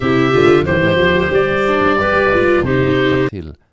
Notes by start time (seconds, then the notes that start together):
0.00 C3 E4 G4 E5
0.32 D3 F4
0.65 E3 G4 C5
0.95 F3
1.30 G3 D5
1.67 D4
1.99 G4 B4
2.33 F4
2.62 C3 D#4 G4 C5